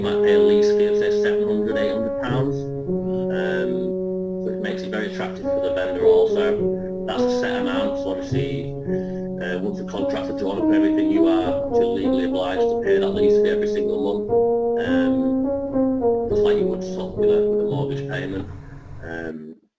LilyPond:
\new Staff \with { instrumentName = "tuba" } { \time 4/4 \tempo 4 = 105 gis2. cis'4 | cis4 fis2.~ | fis4. cis'4 a8 gis8 fis8~ | fis8 b4 cis'4 cis4 fis8~ |
fis4. cis'4 dis'4 e'8 | cis'8 ais8 c'8 cis'8 ais8 g8 gis4~ | gis4 ais4 c'4 cis'8 c'8 | ais8 gis8 fis4 gis4 cis4 | }